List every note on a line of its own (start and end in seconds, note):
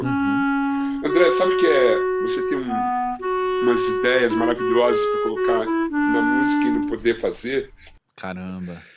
0.00 1.04 C#4
1.04 2.64 F#4
2.64 3.18 B3
3.19 4.26 F#4
4.26 4.52 E4
4.55 4.82 F#4
4.83 5.33 G#4
5.33 5.59 F#4
5.62 5.89 E4
5.89 6.96 D4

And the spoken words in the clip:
Uhum. André, sabe o que é? Você tem um, umas ideias maravilhosas para colocar na música e não poder fazer. Caramba.